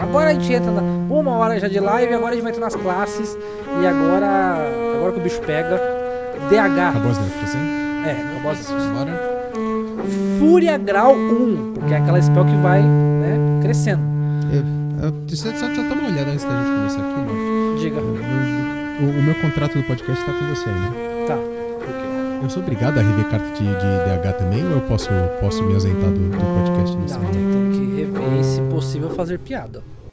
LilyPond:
\new Staff \with { instrumentName = "double bass" } { \time 4/4 \tempo 4 = 66 f2 ais4 gis4 | cis'4 ais4 b4 cis'4 | d'4. cis'8 b8 a8 g4 | a4 d2.~ |
d4 d'4 cis'4 a4 | d'4 e'4 f'4 ais4 | c'4 d'4 b4 c'8 b8 | a8 g8 f4 g4 c4 | }